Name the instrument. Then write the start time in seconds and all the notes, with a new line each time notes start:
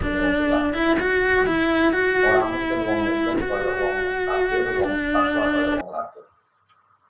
cello
0.02 D4
0.73 E4
0.99 F#4
1.46 E4
1.92 F#4
2.40 E4
3.40 F#4
4.83 D4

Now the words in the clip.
dina sing lakit. Ora mungkin wong mukmin kaya wong kafir, wong takwa kaya wong lakit.